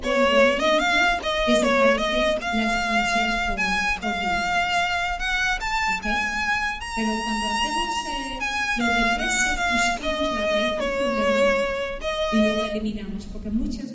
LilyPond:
\new Staff \with { instrumentName = "violin" } { \time 4/4 \tempo 4 = 150 cis''4. dis''8 f''4 dis''4 | cis''4 dis''4 f''2~ | f''4 gis''4 f''2~ | f''4 fis''4 a''4 gis''4~ |
gis''4 ais''2.~ | ais''4 gis''4 f''4 fis''4 | f''4 dis''2 cis''4~ | cis''2 dis''2 | }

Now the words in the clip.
oligoelemento, desaparecen las ansias por, por dulces. ¿Ok? Pero cuando hacemos eh, lo del reset, buscamos la raíz del problema y luego eliminamos, porque muchas